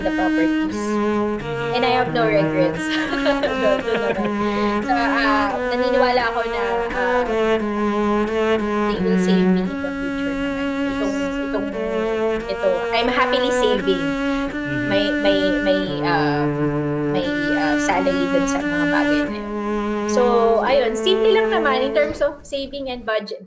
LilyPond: \new Staff \with { instrumentName = "cello" } { \time 4/4 \tempo 4 = 87 dis'4 gis4 ais4 dis4 | dis'8 cis'8 c'8 ais8 gis4 cis'4 | b4 ais4 b8 a8 gis4 | a8 gis8 fis4 cis'2~ |
cis'4 a4 ais4 b4 | cis'4 d'2 d4~ | d4 d'4 cis'4 d'4 | gis2 a2 | }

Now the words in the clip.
the properties. Mm-hmm. And I have mm-hmm. no regrets. doon, doon naman. so, uh, naniniwala ako na uh, they will save me in the future naman. Itong yes. itong ito, I'm happily saving. Mm-hmm. May may may um may uh, salary dun sa mga bagay na 'yon. So, ayun, simple lang naman in terms of saving and budget